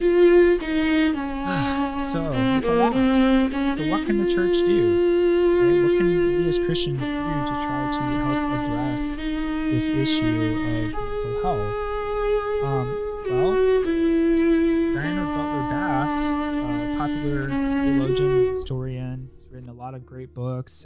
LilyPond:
\new Staff \with { instrumentName = "viola" } { \time 4/4 \tempo 4 = 103 f'4 dis'4 cis'2 | c'8 ais8 c'4 cis'8 dis'8 f'4~ | f'1 | d'2.~ d'8. dis'16~ |
dis'2~ dis'8. gis'4~ gis'16~ | gis'2~ gis'8. fis'4 e'16~ | e'4.~ e'16 d'2~ d'16~ | d'2 cis'4 fis'4 | }